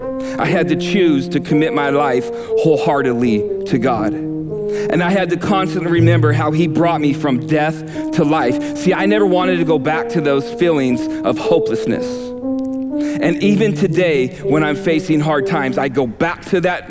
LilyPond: \new Staff \with { instrumentName = "tuba" } { \time 4/4 \tempo 4 = 121 c'4 f2 ais4~ | ais4 a4 ais8 gis8 g8 f8 | dis4 gis4 f4 dis4 | ais,4 dis2. |
dis'4 d'4 dis'4 c'4 | ais2 dis'4 a4 | b4 c'4 d'4 d4 | e8 fis8 g4 fis4 g4 | }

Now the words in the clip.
I had to choose to commit my life wholeheartedly to God. And I had to constantly remember how he brought me from death to life. See, I never wanted to go back to those feelings of hopelessness. And even today, when I'm facing hard times, I go back to that